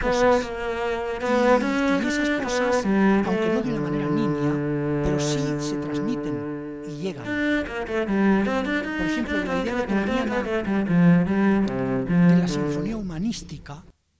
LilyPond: \new Staff \with { instrumentName = "cello" } { \time 4/4 \tempo 4 = 149 b4 ais2 b4 | cis'4 d'4 b4 g4 | a4 d2.~ | d1~ |
d2 d'4 ais8 a8 | g4 c'8 d'8 dis'4 d'8 c'8 | b8 g8 c'8 b8 a8 g8 f4 | g4 c4 f4 d4 | }